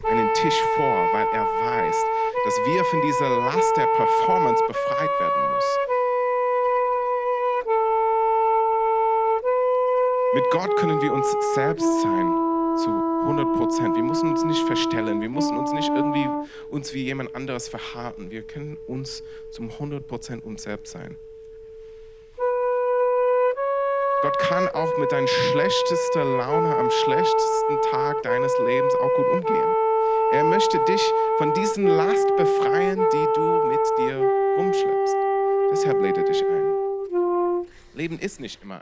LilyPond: \new Staff \with { instrumentName = "saxophone" } { \time 4/4 \tempo 4 = 51 a'2 b'4 a'4 | cis''4 b'4. a'4. | b'4 gis'4 e'2~ | e'4 d'4 a'2~ |
a'2. b'4 | cis''4 b'4. a'4. | b'4 a'2 g'4 | a'4 g'2~ g'8 f'8 | }